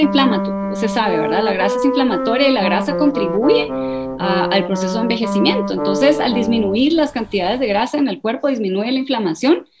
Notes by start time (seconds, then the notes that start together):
0.00 G3
1.02 A3
1.56 B3
2.08 C4
2.59 G3
2.87 F3
3.12 E3
3.40 D3
3.66 C3
4.18 F3
4.70 F#3
5.20 G3
5.75 D3
6.28 G2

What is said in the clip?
inflama, se sabe, ¿verdad? La grasa es inflamatoria y la grasa contribuye al proceso de envejecimiento. Entonces, al disminuir las cantidades de grasa en el cuerpo, disminuye la inflamación